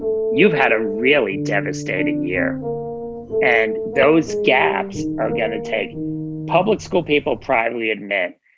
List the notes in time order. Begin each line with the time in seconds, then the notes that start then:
0.00 A3
1.31 D3
1.95 D4
2.34 C4
2.61 A#3
3.30 A3
3.92 A#3
4.26 G#3
4.59 G3
4.94 D#3
5.27 A#3
5.92 D#3